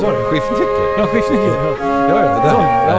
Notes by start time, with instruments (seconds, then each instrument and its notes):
0.00 double bass G#3, viola G#4, saxophone C5, flute D#5
1.78 double bass C#4, saxophone C#5, flute F5
2.35 double bass C4, viola A#4, flute G5
2.64 double bass A#3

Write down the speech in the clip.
sa du? Skiftnyckel? Ja, skiftnyckel. Ja, ja, det har hänt, det har